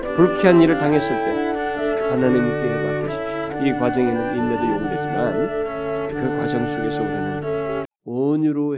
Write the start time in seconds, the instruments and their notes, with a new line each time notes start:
0.00 tuba B3, cello D4, horn G4, flute D5
0.45 tuba C4, cello C4, flute E5
0.66 cello D4, flute F5
0.89 tuba C#4, cello E4, horn A4, flute G5
1.30 tuba D4, flute F#5
1.55 cello D4
1.76 tuba A3, flute E5
2.00 cello C#4
2.17 tuba D3, cello F#4, flute D5
3.07 tuba C#4, cello E4, flute E5
3.49 tuba D4, cello D4, flute F#5
3.93 tuba B3, horn B4
4.13 flute G5
4.36 tuba F#3, horn A4, flute A5
4.58 tuba E3, horn G4
4.81 tuba D3, horn A4, flute F#5
5.24 tuba A3, flute E5
5.65 cello C#4
6.10 tuba D3, cello D4, flute F#5
7.41 tuba A3, cello C#4, flute E5
7.64 horn G4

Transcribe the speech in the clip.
불쾌한 일을 당했을 때 하나님께 맡기십시오. 이 과정에는 인내도 요구되지만 그 과정 속에서 우리는 온유로